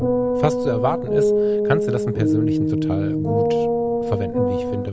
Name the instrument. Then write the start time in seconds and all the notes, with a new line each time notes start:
tuba
0.00 B3
1.06 G#3
2.16 D#3
3.24 A#3
4.33 B3